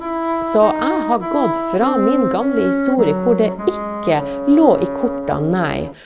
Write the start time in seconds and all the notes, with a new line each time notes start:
0.00 E4
0.60 D#4
1.20 E4
1.79 C4
2.37 C#4
2.96 F#3
3.57 G#3
4.14 C#3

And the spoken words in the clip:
Så jeg har gått fra min gamle historie, hvor det ikke lå i kortene, nei,